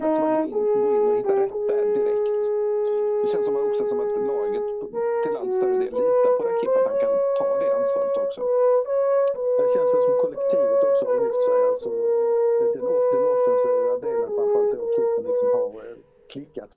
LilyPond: \new Staff \with { instrumentName = "horn" } { \time 4/4 \tempo 4 = 122 dis'4 gis'4. g'8 gis'4~ | gis'1~ | gis'2 ais'4 fis'4 | b'4 ais'8 c''8 cis''2~ |
cis''4 b'4 cis''4 b'4~ | b'4 cis''4. b'16 ais'16 b'4 | ais'2 b'2~ | b'8 ais'8 gis'4 ais'4 b'4 | }